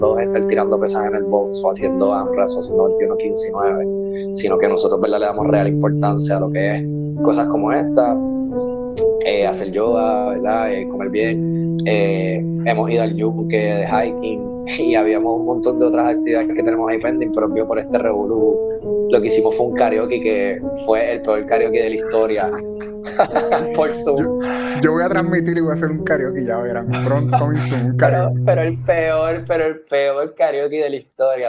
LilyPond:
\new Staff \with { instrumentName = "tuba" } { \time 4/4 \tempo 4 = 67 g2 c'8 b8 a4 | g4 a4 d2 | d'4 c'8 b8 a8 fis8 b4~ | b8 e2. b8~ |
b8 e'4 dis'4 e'8 dis'8 cis'8 | b8 a8 gis8 a8 b4 cis'4 | a4 gis4 ais4 b4 | e4 fis4 b,2 | }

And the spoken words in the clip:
todos estar tirando pesas en el box o haciendo AMRAS o haciendo 21, 15 y 9, sino que nosotros, ¿verdad? Le damos real importancia a lo que es cosas como esta, eh, hacer yoga, ¿verdad? Eh, comer bien, eh, hemos ido al yunque de hiking y habíamos un montón de otras actividades que tenemos ahí pending, pero vio por este revolú lo que hicimos fue un karaoke que fue el peor karaoke de la historia. Por Zoom. Yo, voy a transmitir y voy a hacer un karaoke, ya verán. Pronto un Zoom, karaoke. Pero, el peor, pero el peor karaoke de la historia.